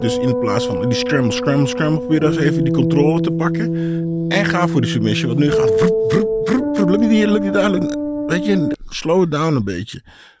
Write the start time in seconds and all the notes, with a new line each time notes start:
0.00 B3
2.20 E3
5.46 A3
6.58 D4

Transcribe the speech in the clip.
Dus in plaats van die scramble, scramble, scramble, probeer eens even die controle te pakken. En ga voor de submission. Want nu gaat lukt niet hier, lukt niet daar. lukt- Weet je, slow it down een beetje.